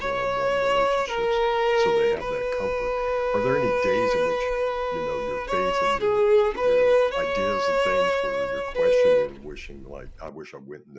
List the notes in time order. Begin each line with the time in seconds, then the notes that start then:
0.00 C#5
1.08 A#4
2.20 B4
5.47 C#5
6.00 G#4
6.56 B4
7.11 C#5
8.74 B4